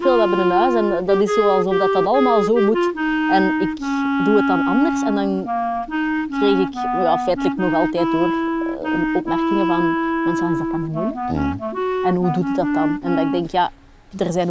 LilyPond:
\new Staff \with { instrumentName = "clarinet" } { \time 4/4 \tempo 4 = 143 f'2~ f'8 g'8 gis'4 | g'4 gis'4 g'8 f'8 dis'4~ | dis'4 cis'2.~ | cis'4 ais4 dis'4 cis'4 |
b4. cis'8 dis'4 e'4~ | e'4 dis'4 e'2~ | e'2 a8 b8 cis'8 a8 | fis'4 b8 cis'8 d'4 cis'4 | }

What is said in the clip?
veel, we hebben een huis en dat is zo alsof dat, dat allemaal zo moet. En ik doe het dan anders en dan kreeg ik ja, feitelijk nog altijd door eh, opmerkingen van mensen is dat dan niet moeilijk? En hoe doet het dat dan? En dat ik denk, ja, er zijn